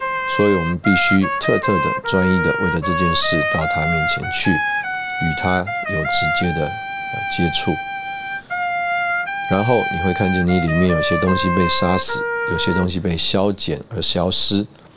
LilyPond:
\new Staff \with { instrumentName = "trumpet" } { \time 4/4 \tempo 4 = 149 c''2 f''4 cis''8 dis''8 | c''4 ais'2 cis''4 | dis''4 f''4. fis''8 gis''4 | fis''2 f''8 dis''8 f''4 |
g''1~ | g''4 f''2 g''4~ | g''2 f''8 dis''8 d''4 | c''2 ais'2 | }